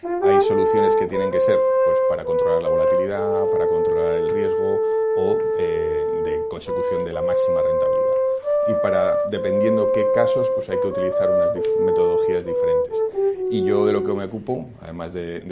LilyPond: \new Staff \with { instrumentName = "horn" } { \time 4/4 \tempo 4 = 135 f'8 g'8 a'4. b'8 c''4~ | c''4 b'4 c''4 a'4~ | a'1~ | a'2. b'4 |
c''2. d''4~ | d''4 c''2. | b'8 cis''8 d''4 a'2 | b'4 a'8 g'8 fis'2 | }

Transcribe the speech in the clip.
hay soluciones que tienen que ser pues para controlar la volatilidad, para controlar el riesgo o eh, de consecución de la máxima rentabilidad. Y para, dependiendo qué casos, pues hay que utilizar unas metodologías diferentes. Y yo de lo que me ocupo, además de,